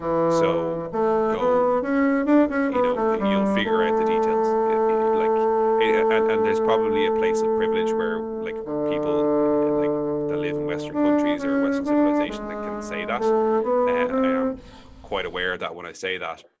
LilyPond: \new Staff \with { instrumentName = "bassoon" } { \time 4/4 \tempo 4 = 132 e2 a4 b4 | cis'4 d'8 cis'8 b8 a8 g4 | a1~ | a1~ |
a2. d4~ | d1 | d'4 cis'4 d'4 gis4~ | gis4 a4 b4 c'4 | }